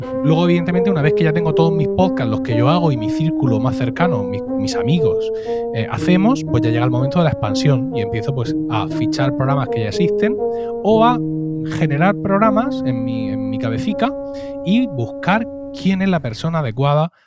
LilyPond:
\new Staff \with { instrumentName = "tuba" } { \time 4/4 \tempo 4 = 121 c'4. ais8 gis4 g4 | c'4 d'4 dis'4 c'4 | b4 c'8 ais8 a4 ais4 | dis4 dis'4 cis'4 c'4 |
ais4 dis4 dis'8 d'8 c'8 ais8 | gis4 ais4 dis2~ | dis4 c'2. | cis'1 | }